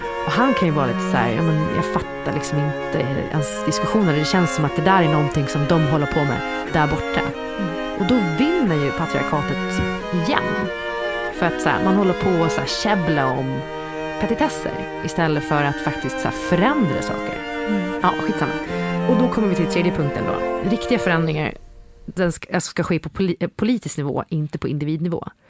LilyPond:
<<
  \new Staff \with { instrumentName = "violin" } { \time 4/4 \tempo 4 = 90 cis''4 dis''2 cis''4~ | cis''4 dis''4 f''4 cis''4 | dis''4 f''4 fis''8 f''8 dis''4 | f''4 fis''8 f''8 fis''4 dis''4 |
d''4 dis''4 f''4 d''4 | dis''2. g''4~ | g''4 f''2 g''4 | f''8 dis''4. c''4 d''4 | }
  \new Staff \with { instrumentName = "flute" } { \time 4/4 ais'8 c''8 cis''4 c''4 gis'4~ | gis'4 c''4 cis''4 f'4 | dis'4 gis'4 ais'4. gis'8~ | gis'4 cis''2 b'4 |
ais'8 gis'8 fis'4 b'4 ais'4~ | ais'1 | c''2 ais'2 | a'4 ais'4 f'2 | }
  \new Staff \with { instrumentName = "cello" } { \time 4/4 f'4 ais'4 gis'8 fis'8 f'4~ | f'4 gis'2 ais'4 | gis'8 fis'8 f'8 dis'8 cis'4 dis'4~ | dis'4 cis'4 ais'4 gis'8 fis'8 |
f'4 dis'4 gis'4 f'4 | g'2. dis'4~ | dis'2 d'4 dis'8 d'8 | c'4 ais4 c'4 ais4 | }
  \new Staff \with { instrumentName = "cello" } { \time 4/4 ais4 fis4 gis4 cis4~ | cis4 gis4 cis'8 c'8 ais4 | c'4 cis'8 c'8 ais4 c'4 | cis'8 c'8 ais8 gis8 fis4 gis4 |
ais4 b4 gis4 ais4 | dis2. dis'8 d'8 | c'8 ais8 gis4 ais4 dis4 | f4 g4 a4 ais4 | }
>>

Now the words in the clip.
Och han kan ju vara lite så här, ja, men jag fattar liksom inte ens diskussioner. Det känns som att det där är någonting som de håller på med där borta. Mm. Och då vinner ju patriarkatet igen. För att här, man håller på att så här, käbbla om petitesser istället för att faktiskt så förändra saker. Mm. Ja, skitsamma. Och då kommer vi till tredje punkten då. Riktiga förändringar den ska, alltså ska ske på poli politisk nivå, inte på individnivå.